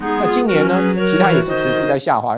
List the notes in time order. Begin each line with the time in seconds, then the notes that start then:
0.00 G#3 B3 D#4 G#4
0.24 F4
0.45 C#4 F#4 A#4
0.52 F#3
0.71 G#4 B4
0.94 F#4 A#4 C#5
1.22 E3
1.45 D#3 C5 D#5